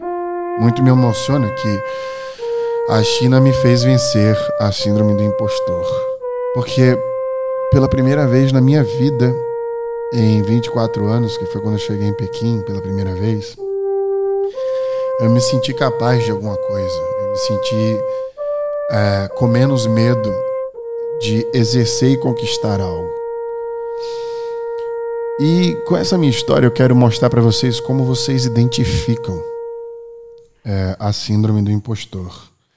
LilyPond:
\new Staff \with { instrumentName = "horn" } { \time 4/4 \tempo 4 = 63 f'4 c''4. ais'4 c''8 | d''4 c''4. b'8 c''4~ | c''4 ais'2.~ | ais'2~ ais'16 g'4 c''8.~ |
c''8 ais'8. c''2 d''8.~ | d''16 c''4. ais'2~ ais'16~ | ais'1~ | ais'1 | }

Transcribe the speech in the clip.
muito me emociona, que a China me fez vencer a síndrome do impostor. Porque pela primeira vez na minha vida, em 24 anos, que foi quando eu cheguei em Pequim pela primeira vez, eu me senti capaz de alguma coisa. Eu me senti é, com menos medo de exercer e conquistar algo. E com essa minha história, eu quero mostrar para vocês como vocês identificam é, a síndrome do impostor,